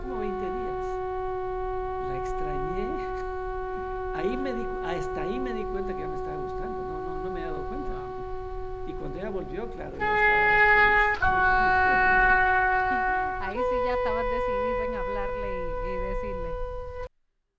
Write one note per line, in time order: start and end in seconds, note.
0.00 9.99 F#4
9.99 11.17 G#4
11.20 13.55 F#4
13.55 17.07 B4